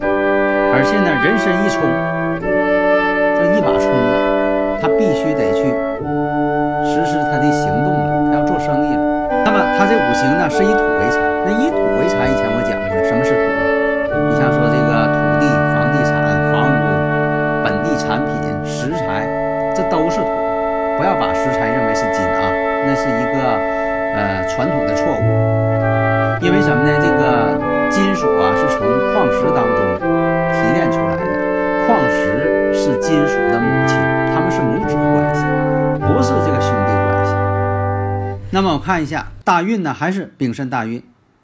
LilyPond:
<<
  \new Staff \with { instrumentName = "flute" } { \time 4/4 \tempo 4 = 50 b'4 cis''4 d''4 e''4~ | e''4 fis''2~ fis''8. g''16~ | g''8. fis''4 e''4. d''8.~ | d''2.~ d''8. e''16~ |
e''1~ | e''2 a'4 d''4~ | d''4 c''2 b'4 | a'2 g'2 | }
  \new Staff \with { instrumentName = "oboe" } { \time 4/4 g'2 a'4 b'4 | a'2.~ a'8. b'16~ | b'8. fis'4 b'4 a'4 fis'16~ | fis'2.~ fis'8. a'16~ |
a'1~ | a'4. g'8 fis'4 gis'8 a'8 | b'8 a'8 g'4 a'4. g'8~ | g'4 fis'4 d'2 | }
  \new Staff \with { instrumentName = "horn" } { \time 4/4 d'4 e'4 d'2 | cis'4 d'2.~ | d'2~ d'8. cis'4 a16~ | a2.~ a8. cis'16~ |
cis'1~ | cis'8 d'8 cis'4 d'4. c'8 | b4 e'4 d'4. e'16 f'16 | e'4 d'8 c'8 b2 | }
  \new Staff \with { instrumentName = "tuba" } { \time 4/4 g4 fis8 e8 fis4 g4 | a4 d4.~ d16 d'4 b16~ | b8. a4 g4 a4 d16~ | d2.~ d8. a16~ |
a1~ | a4 a,4 d8 c'8 b8 a8 | g8 fis8 e4 fis4 g4 | c4 d4 g,2 | }
>>